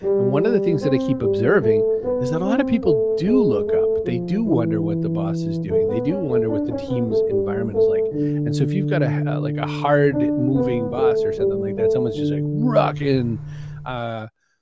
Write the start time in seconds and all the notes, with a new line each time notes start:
0.01 G3
0.81 C4
1.21 G3
1.61 A3
2.04 B3
2.44 C4
2.82 A3
3.26 G#3
3.66 A3
4.04 F3
4.46 E3
5.69 A3
5.88 B3
6.08 C#4
6.28 A3
6.48 D4
6.71 C#4
6.88 B3
7.10 A3
7.29 G3
7.73 A3
8.11 D3
10.13 D4
10.54 B3
10.96 A3
11.38 G3
11.77 A3
12.14 D3